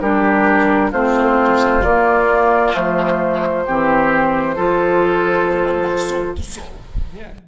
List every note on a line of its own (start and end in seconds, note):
0.00 0.92 G3
0.00 0.92 D4
0.00 0.90 G4
0.00 0.91 A#4
0.90 1.83 A3
0.90 1.83 C4
0.90 3.63 F4
0.90 1.83 C5
1.83 2.74 A#3
1.83 2.72 A#3
1.83 2.74 D5
2.72 3.66 F3
2.72 3.63 A3
2.72 6.38 C5
3.65 4.56 E3
3.65 4.56 C4
3.65 4.55 G4
4.55 6.38 F3
4.55 6.38 F4
4.55 6.37 A4